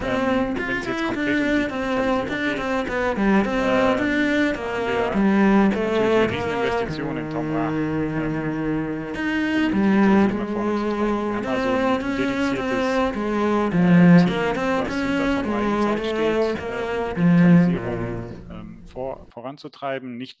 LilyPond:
\new Staff \with { instrumentName = "cello" } { \time 4/4 \tempo 4 = 105 c'4 f'8 e'8 d'4 c'4 | d'8 c'8 b8 g8 c'4 d'4 | ais4 g4 a4 ais4 | dis1 |
dis'4 g4 gis2 | c'4 cis'4 c'4 gis4 | f4 ais8 c'8 cis'4 gis4 | a4 ais4 f4 ais,4 | }